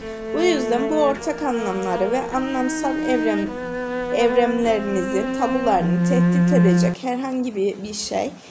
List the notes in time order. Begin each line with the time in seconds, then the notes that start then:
0.00 A3
1.16 A#3
2.33 D#4
3.47 B3
4.66 C4
5.78 F3